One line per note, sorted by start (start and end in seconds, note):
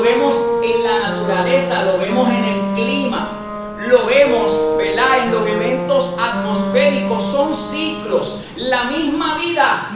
0.00 1.04 A#3
1.04 2.07 F3
2.07 3.12 G3
3.14 4.20 G#3
4.22 5.25 D#3
5.25 6.30 F3
6.31 7.36 G3
7.37 8.42 G#3